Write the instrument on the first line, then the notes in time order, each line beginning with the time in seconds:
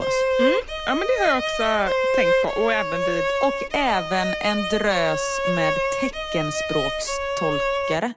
violin
0.00 C5
0.67 D#5
1.85 C5
2.47 C#5
3.70 D#5
4.90 C#5
6.12 D#5
7.06 C#5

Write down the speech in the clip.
oss. Ja, men det har jag också tänkt på, och även vid Och även en drös med teckenspråkstolkare,